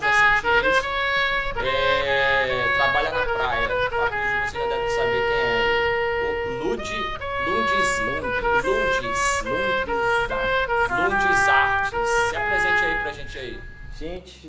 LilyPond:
\new Staff \with { instrumentName = "oboe" } { \time 4/4 \tempo 4 = 146 gis'4 ais'8 c''8 cis''4.~ cis''16 ais'16 | c''4 gis'4 cis''4. b'8 | ais'8 cis''8 b'8 ais'8 gis'4 ais'4~ | ais'1~ |
ais'8 dis''4 cis''2~ cis''8 | b'8 ais'8 c''4 cis''4 c''4 | ais'4 c''4 ais'8 f'8 g'4~ | g'4 ais'4 gis'2 | }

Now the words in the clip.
já senti isso. É, trabalha na praia. Eu acredito que vocês já devem saber quem é ele. O Lud Lundes Lundes. Lundes Lundes Arts. Lundes Artes. Se apresente aí pra gente aí. Gente,